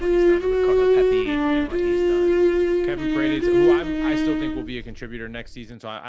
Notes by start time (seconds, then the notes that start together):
0.00 F4
0.41 F#4
1.25 D4
1.71 F4
2.97 D#4
3.40 F4
3.82 D#4